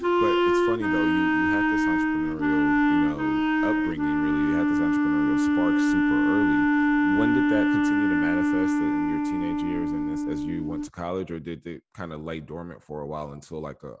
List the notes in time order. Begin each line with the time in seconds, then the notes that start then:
0.00 F4
0.79 D#4
2.37 D4
3.14 D#4
3.95 D4